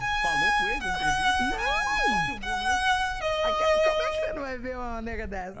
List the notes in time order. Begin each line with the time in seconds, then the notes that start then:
0.00 G#5
0.80 F#5
1.58 G#5
2.42 F#5
3.21 D#5